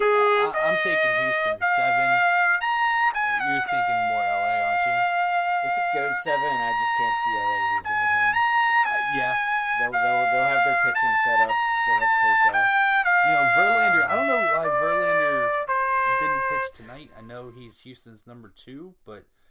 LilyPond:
\new Staff \with { instrumentName = "trumpet" } { \time 4/4 \tempo 4 = 115 gis'4 dis''2 f''4~ | f''4 ais''4 gis''8 fis''8 f''4~ | f''1 | ais''2. gis''4 |
ais''4 gis''2 f''4~ | f''4 a''4 ais''4 a''4 | g''4 f''2 e''4 | d''2 c''2 | }